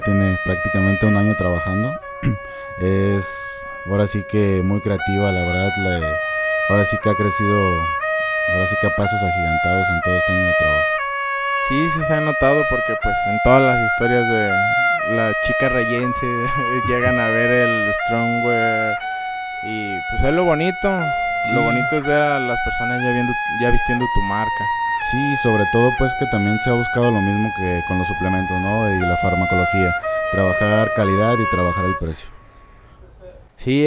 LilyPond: \new Staff \with { instrumentName = "trumpet" } { \time 4/4 \tempo 4 = 60 dis''2 cis''2~ | cis''4 fis''4 dis''4 cis''4 | dis''4 f''4 dis''4 cis''4 | dis''4 f''4 fis''8 f''8 dis''4 |
cis''4 dis''4 f''4 fis''4~ | fis''4 f''4 fis''4 gis''4 | ais''4 gis''4 fis''4 gis''4~ | gis''4 f''4 dis''4 cis''4 | }